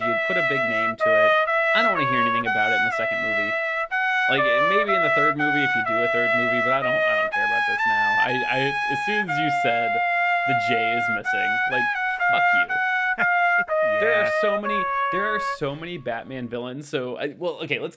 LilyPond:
\new Staff \with { instrumentName = "trumpet" } { \time 4/4 \tempo 4 = 123 e''2 dis''4 e''4 | cis''4 fis''4 e''2 | fis''4 d''4 e''4 fis''4 | e''2 dis''4 gis''4 |
a''4 gis''2 f''4~ | f''2. fis''4 | gis''8 fis''8 f''4 fis''4 f''4 | dis''2 cis''2 | }